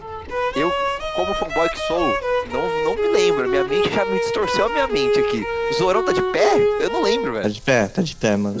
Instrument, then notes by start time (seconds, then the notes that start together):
violin
0.00 A4
0.29 B4
0.53 C#5
0.99 D#5
1.49 E5
1.76 D#5
1.97 C#5
2.22 B4
2.50 A#4
2.96 G#4
3.45 F#4
3.68 G#4
3.91 A#4
4.42 B4
4.66 A#4
4.89 G#4
5.40 A#4
5.91 F#4
6.37 G#4
6.86 A#4